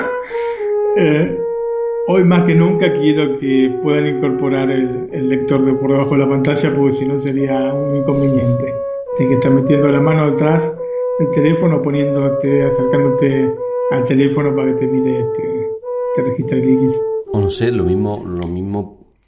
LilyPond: \new Staff \with { instrumentName = "horn" } { \time 4/4 \tempo 4 = 106 b'8 ais'8 gis'4 ais'2 | gis'2 fis'2~ | fis'4 gis'2.~ | gis'4 cis''2. |
b'4 cis''8 b'8 ais'4 b'4~ | b'4 cis''4 b'4. a'8 | b'4 a'2. | b'4 a'4. g'8 fis'4 | }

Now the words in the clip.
Eh, hoy más que nunca quiero que puedan incorporar el, lector de por debajo de la pantalla porque si no sería un inconveniente. Tienes que estar metiendo la mano atrás del teléfono, poniéndote, acercándote al teléfono para que te mire, este, te registre. O no sé, lo mismo, lo mismo